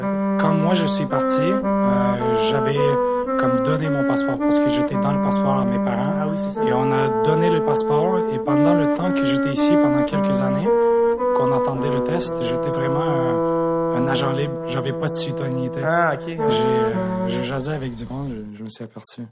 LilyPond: \new Staff \with { instrumentName = "bassoon" } { \time 4/4 \tempo 4 = 110 g2 c'4 g4 | a4 b4 c'4 cis'4 | d'4 g2. | a2.~ a8 d'8~ |
d'8 cis'4 d'4 g4 ais8~ | ais8 b4 b,4 e4.~ | e1~ | e2 a4 fis4 | }